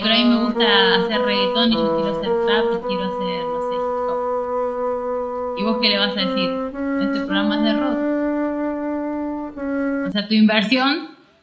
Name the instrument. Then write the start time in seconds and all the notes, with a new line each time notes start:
bassoon
0.00 G#3
0.54 A#3
1.11 B3
1.70 E3
2.24 A#3
2.80 B3
6.17 C4
6.72 C#4
7.27 D4
9.55 C#4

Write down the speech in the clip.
Pero a mí me gusta hacer reggaetón y yo quiero hacer trap y quiero hacer, no sé, hip hop. ¿Y vos qué le vas a decir? Este programa es de rock. O sea, tu inversión.